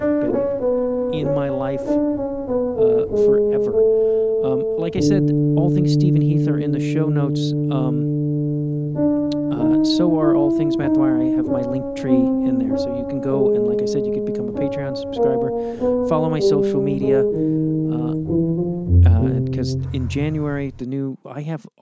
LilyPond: \new Staff \with { instrumentName = "tuba" } { \time 4/4 \tempo 4 = 97 d'8 cis'8 b4 cis'4 d'8 cis'8 | b8 a8 gis4 a2 | d1~ | d2~ d8 d'4 dis'8~ |
dis'8 e'4 dis'4 cis'4 c'8~ | c'8 cis'4 gis2 cis'8~ | cis'8 ais4 b4 g4 gis8 | dis4. e8 f8 f,8 c4 | }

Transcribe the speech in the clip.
been in my life uh, forever. Um, like I said, all things Stephen Heath are in the show notes. Um, uh, so are all things Matt Dwyer. I have my link tree in there, so you can go and, like I said, you could become a Patreon subscriber, follow my social media, because uh, uh in January the new I have